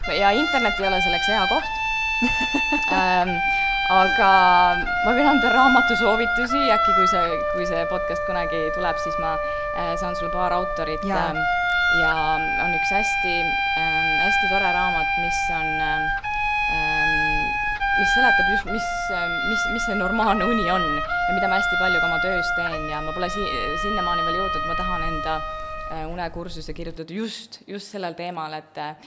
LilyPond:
\new Staff \with { instrumentName = "oboe" } { \time 4/4 \tempo 4 = 74 f''4 g''4 a''2 | g''2 f''2 | e''4 d''2.~ | d''2 f''4 g''4~ |
g''1 | gis''2 g''4 f''4~ | f''4 dis''4 f''2 | dis''1 | }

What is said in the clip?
Ja internet ei ole selleks hea koht. Ähm, aga ma võin anda raamatusoovitusi, äkki kui see, kui see podcast kunagi tuleb, siis ma äh, saan sulle paar autorit. Ja, ähm, ja on üks hästi ähm,, hästi tore raamat, mis on ähm, mis seletab just, mis, mis, mis see normaalne uni on ja mida ma hästi palju ka oma töös teen ja ma pole si-, sinnamaani veel jõudnud, ma tahan enda äh, unekursuse kirjutada just, just sellel teemal, et,